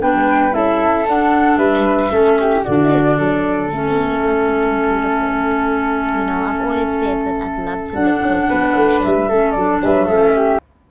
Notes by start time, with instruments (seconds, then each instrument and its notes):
0.00 tuba B3, clarinet D4, flute B4 G5
0.51 tuba C#4, clarinet E4, flute A4 E5
1.07 tuba D4, clarinet D4, flute F#5
1.57 tuba G3, flute B4 E5
2.10 tuba A3, clarinet C#4, flute A4
2.39 flute G4
2.63 tuba D3, clarinet D4, flute F#4 D5
3.17 tuba F#3, flute A4
3.70 tuba A3, clarinet C#4, flute E5
7.93 tuba D4, clarinet D4, flute F#5
8.21 tuba C#4
8.48 tuba B3, flute B4
8.75 tuba A3
9.04 tuba G3, flute E5
9.28 tuba A3, clarinet C#4, flute A4
9.51 tuba F#3, clarinet D4, flute D5
9.84 tuba G3, flute B4 E5
10.05 tuba A3, clarinet C#4, flute A4
10.35 flute G4